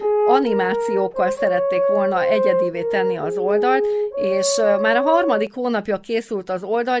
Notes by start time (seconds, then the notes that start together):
0.00 G#4
0.43 A#4
1.14 C5
1.36 C#5
2.14 C5
2.73 A#4
3.20 G#4
4.11 C#5